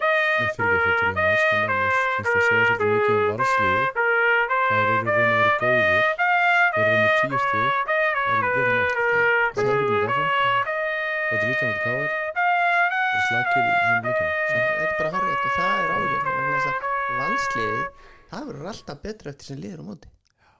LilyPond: \new Staff \with { instrumentName = "trumpet" } { \time 4/4 \tempo 4 = 107 dis''4 ais'4 dis''4 c''4 | ais'4 gis'4 c''4 ais'4 | c''4 d''4 dis''4 f''4 | dis''4 cis''4 dis''8 cis''8 b'4 |
ais'4 gis'4 cis''4 dis''4~ | dis''2 f''4 fis''4 | f''4 dis''2 cis''4~ | cis''4 c''4 cis''2 | }